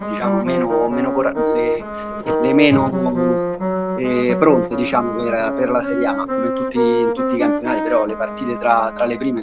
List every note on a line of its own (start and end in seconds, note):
0.00 0.22 G#3
0.22 0.44 G3
0.44 0.66 F3
0.68 0.89 D#3
0.89 1.34 C#3
1.34 1.78 D#3
1.79 2.23 G#3
2.24 2.69 D#3
2.70 2.91 G#3
2.91 3.13 F#3
3.13 3.58 F3
3.59 4.02 F#3
4.02 4.24 G#3
4.27 4.46 F#3
4.46 4.68 F3
4.69 4.91 C#3
4.91 5.36 G#3
5.37 5.81 C#3
5.81 6.26 C#4
6.27 6.72 C4
6.74 7.16 A#3
7.16 7.38 C4
7.38 7.60 D4
7.64 8.07 D#4
8.07 9.41 G#3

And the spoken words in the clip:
diciamo, meno, meno le, le meno eh, pronte diciamo per, per, la Serie A, ma come in tutti, in tutti, i campionati, però le partite tra, tra le prime